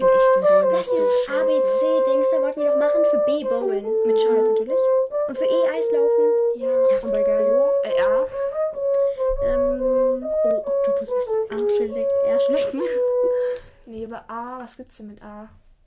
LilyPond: \new Staff \with { instrumentName = "horn" } { \time 4/4 \tempo 4 = 141 c''4 d''8 c''8 b'4 c''4~ | c''2 d''2 | c''8 g'8 a'2 c''4 | d''8 c''4 ais'2 c''8~ |
c''8 cis''2 c''4 cis''8 | dis''8 cis''4 c''8 cis''4 c''4 | dis''4 cis''4 b'8 a'8 gis'4 | cis''2 b'2 | }